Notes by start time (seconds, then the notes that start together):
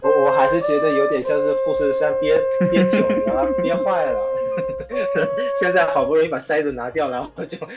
0.02 C5
0.60 D5
1.23 C5
4.90 C#5